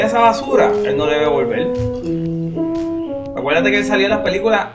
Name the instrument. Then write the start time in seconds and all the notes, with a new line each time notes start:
tuba
0.00 C#4
0.50 G#3
1.02 A#3
1.53 B3
2.02 E3
2.56 E4
3.06 C#4
3.57 C4
4.10 C#4